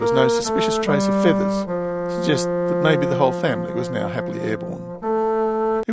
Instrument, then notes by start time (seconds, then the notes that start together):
bassoon
0.00 A#3
0.44 A3
0.85 G3
1.66 F3
5.01 A3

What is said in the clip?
was no suspicious trace of feathers, suggests that maybe the whole family was now happily airborne. It